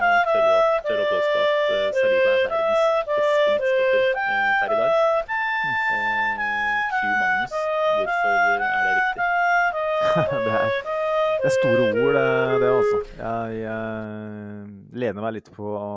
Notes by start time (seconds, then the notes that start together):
0.00 F5
0.24 E5
0.83 D5
1.92 C5
2.48 E5
3.06 D5
3.59 C5
4.14 G5
4.67 E5
5.27 A5
6.37 G#5
6.90 F#5
7.50 D#5
8.05 F5
8.58 F#5
9.16 F5
9.72 D#5
10.27 C#5
10.84 D#5
11.39 C5
11.93 A#4
12.47 G#4